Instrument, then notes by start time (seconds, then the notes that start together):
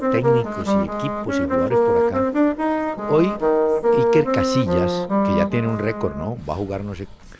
bassoon
0.00 C4
0.22 A#3
0.43 G#3
0.65 G3
0.86 G#3
1.26 C#4
1.49 C4
1.69 A#3
2.11 C4
2.33 D4
2.58 D#4
2.96 G#3
3.39 D#3
3.82 A#3
4.24 C4
4.65 F3
5.08 G3
5.49 G#3